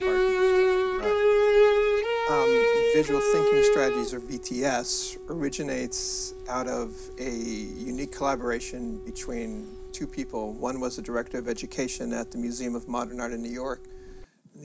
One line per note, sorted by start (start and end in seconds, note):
0.00 1.02 F#4
1.02 2.02 G#4
2.02 3.04 A#4
3.06 4.06 G#4
4.06 14.23 F#4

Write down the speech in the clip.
hard to describe. Right. Um, visual thinking strategies, or VTS, originates out of a unique collaboration between two people. One was a director of education at the Museum of Modern Art in New York, and